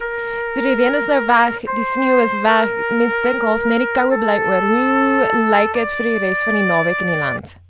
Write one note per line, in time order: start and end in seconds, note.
0.00 1.63 A#4
1.66 2.47 C5
2.47 4.10 A#4
4.10 5.74 A4
5.74 7.39 D5